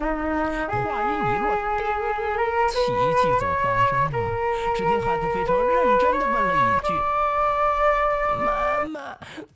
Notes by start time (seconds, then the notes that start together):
0.00 D#4
0.68 G#4
2.37 A#4
2.74 B4
3.40 C#5
4.12 A#4
5.46 B4
6.12 C#5
6.82 D5